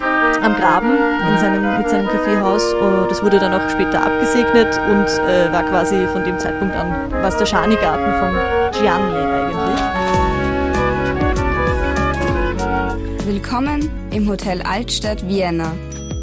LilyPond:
<<
  \new Staff \with { instrumentName = "flute" } { \time 4/4 \tempo 4 = 148 dis''4 f''2 g''4 | f''4 dis''4 d''2 | g''1~ | g''1~ |
g''4. dis''2 f''8~ | f''8 fis''4 gis''4 f''4 fis''8~ | fis''8 a''4 gis''2 fis''8 | a''8 gis''2~ gis''8 fis''4 | }
  \new Staff \with { instrumentName = "oboe" } { \time 4/4 g'4 c''8 gis'8 ais'2 | b'8 ais'4 gis'8 ais'2~ | ais'1~ | ais'1~ |
ais'4. gis'8 ais'8 c''4 cis''8~ | cis''4. dis''4 cis''4.~ | cis''2~ cis''8 d''8 b'8 cis''8 | d''4 b'8 d''8 cis''8 b'8 ais'4 | }
  \new Staff \with { instrumentName = "clarinet" } { \time 4/4 dis'2 d'4 dis'4~ | dis'8 d'8 dis'4 f'2 | dis'1~ | dis'1~ |
dis'2~ dis'8 gis'4.~ | gis'8 ais'4 gis'2 cis'8~ | cis'8 fis'2.~ fis'8~ | fis'2 f'4 cis'4 | }
  \new Staff \with { instrumentName = "bassoon" } { \time 4/4 c'8 ais8 gis8 f8 ais4 dis4 | gis8 ais8 b4 ais2 | dis'2 dis2~ | dis1~ |
dis8 dis'8 cis'8 c'8 ais8 gis4 cis'8~ | cis'8 c'8 ais8 c'4 cis'4 a8 | gis8 fis4 cis'4 b8 cis'8 d'8 | cis'8 b8 cis'4 cis4 fis4 | }
>>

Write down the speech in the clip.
am Graben in Mhm. seinem, mit seinem Kaffeehaus. Und das wurde dann auch später abgesegnet und äh, war quasi von dem Zeitpunkt an, was der Schani-Garten vom Gianni eigentlich. Willkommen im Hotel Altstadt Vienna.